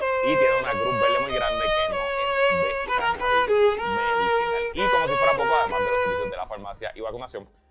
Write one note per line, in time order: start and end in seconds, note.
0.00 0.63 C5
0.65 1.28 C#5
1.29 1.91 D#5
1.91 2.86 C#5
2.87 2.99 B4
2.99 3.15 A#4
3.20 3.48 B4
3.48 3.77 G#4
3.77 4.72 A#4
4.77 5.07 B4
5.07 5.37 C#5
5.37 5.69 A#4
5.70 6.33 B4